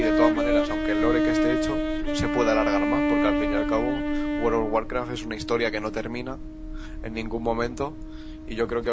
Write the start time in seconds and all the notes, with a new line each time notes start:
0.00 D#4
0.35 D4
0.67 D#4
2.05 D4
4.78 D#4